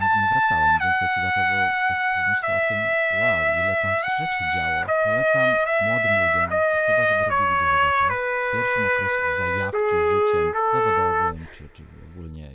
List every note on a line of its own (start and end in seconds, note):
0.00 0.80 A5
0.80 2.42 F#5
2.42 4.03 E5
4.03 4.84 F#5
4.87 5.65 D#5
5.65 6.46 E5
6.50 7.29 D#5
7.29 8.09 C#5
8.09 9.71 B4
9.73 10.53 G#4
10.53 11.34 A4